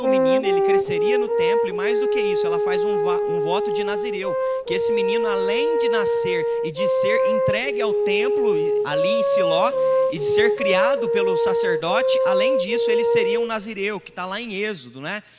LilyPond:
\new Staff \with { instrumentName = "horn" } { \time 4/4 \tempo 4 = 142 c'4 g'4 gis'4 ais'4 | gis'1~ | gis'2 c''4 ais'4~ | ais'1 |
c''2 gis'2~ | gis'4 cis''2 c''4 | gis'4 cis''4 ais'2 | c''2 ais'2 | }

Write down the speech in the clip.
o menino, ele cresceria no templo e mais do que isso, ela faz um, um voto de Nazireu, que esse menino além de nascer e de ser entregue ao templo ali em Siló e de ser criado pelo sacerdote, além disso ele seria um Nazireu, que está lá em Êxodo, né?